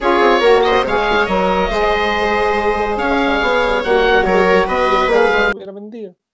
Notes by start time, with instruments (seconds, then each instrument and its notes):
0.00 bassoon C#4, saxophone F4, viola G#4, oboe C#5
0.20 bassoon C4
0.40 bassoon A#3, saxophone F#4, viola A#4
0.63 viola C5, oboe D#5
0.86 bassoon G#3, saxophone G#4, viola C#5, oboe F5
1.25 bassoon F#3, saxophone A#4, oboe D#5
1.70 bassoon G#3, saxophone G#4, viola C5
2.96 bassoon C#4, viola C#5, oboe F5
3.42 bassoon B3
3.83 bassoon A#3, saxophone F#4, oboe F#5
4.24 bassoon F#3, viola A#4, oboe C#5
4.66 bassoon B3, viola B4, oboe D#5
5.06 bassoon A#3, saxophone G#4
5.14 oboe F5
5.32 bassoon G#3